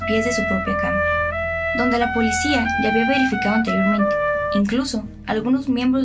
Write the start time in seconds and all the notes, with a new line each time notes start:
0.00 E5
0.65 D5
1.31 E5
2.00 F#5
2.64 G5
3.32 F#5
3.66 E5
3.98 D5